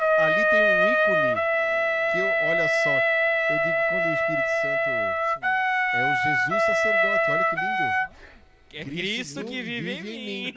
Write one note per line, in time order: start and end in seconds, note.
0.00 1.35 D#5
1.35 5.40 E5
5.42 6.49 F#5
6.49 7.56 E5
7.56 8.10 F#5